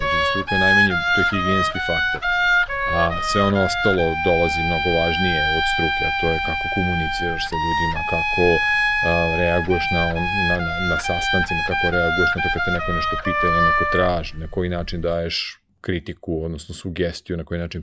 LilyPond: \new Staff \with { instrumentName = "oboe" } { \time 4/4 \tempo 4 = 136 cis''4 gis''4 f''4 dis''4 | fis''4 f''4 cis''4 dis''4 | f''4 g''2.~ | g''1~ |
g''4 ais''4 gis''2~ | gis''2 g''4 gis''4 | f''4 g''4 gis''8 g''8 f''4 | g''8 f''8 dis''4 d''2 | }